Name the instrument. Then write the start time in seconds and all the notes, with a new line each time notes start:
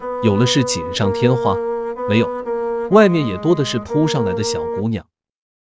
bassoon
0.00 B3
1.00 A#3
1.95 B3
2.44 A#3
2.89 G#3
3.88 A#3